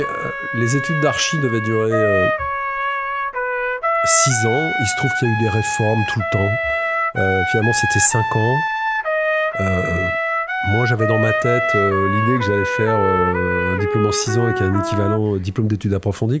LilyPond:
\new Staff \with { instrumentName = "trumpet" } { \time 4/4 \tempo 4 = 126 cis''1 | dis''4 cis''2 b'4 | e''4 fis''2 gis''4~ | gis''4 e''2 fis''4 |
gis''4 a''2 dis''4 | e''2 fis''4 dis''4 | e''4 cis''4 b'4 a'4 | b'4 gis'4 fis'4 e'4 | }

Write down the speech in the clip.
euh, les études d'archi devaient durer six ans. Il se trouve qu'il y a eu des réformes tout le temps. finalement, c'était cinq ans. moi, j'avais dans ma tête l'idée que j'allais faire un diplôme en six ans avec un équivalent diplôme d'études approfondies,